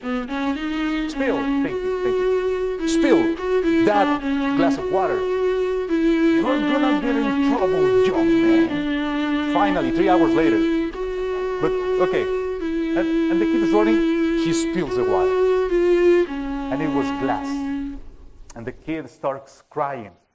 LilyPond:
\new Staff \with { instrumentName = "viola" } { \time 4/4 \tempo 4 = 107 b8 cis'8 dis'4 cis'4 fis'4~ | fis'4 e'4 fis'8 e'8 d'8 cis'8~ | cis'8 fis'2 e'4 d'8~ | d'8 cis'4 fis'4 e'4 d'8~ |
d'4. e'2 fis'8~ | fis'2~ fis'8 e'4.~ | e'2~ e'8 fis'4. | f'4 cis'2. | }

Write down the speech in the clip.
Spill, thank you, thank you. Spill that glass of water, you're gonna get in trouble, young man. Finally, three hours later. But okay, and, and the kid is running, he spills the water and it was glass. And the kid starts crying